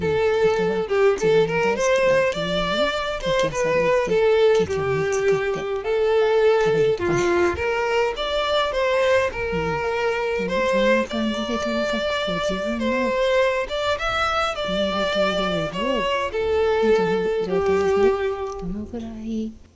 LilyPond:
\new Staff \with { instrumentName = "violin" } { \time 4/4 \tempo 4 = 103 a'4. g'8 a'8 ais'8 c''4 | d''4. c''8 b'4 a'4 | g'2 a'2 | f'4 ais'4 d''4 c''4 |
ais'2 c''4 d''4~ | d''2 c''4. d''8 | e''4 d''2 cis''4 | a'2 g'2 | }